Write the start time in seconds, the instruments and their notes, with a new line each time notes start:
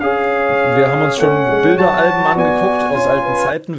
0.00 tuba C#4, trombone G#4, horn C#5, trumpet F5
1.18 tuba A3, trombone C#4, trumpet F#5
1.49 tuba G#3
1.76 tuba F#3, trombone F#4, trumpet A5
2.33 tuba B3, horn D5, trumpet G#5
2.93 tuba C#4, trombone F4, horn C#5
3.23 horn B4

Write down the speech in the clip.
Wir haben uns schon Bilderalben angeguckt aus alten Zeiten.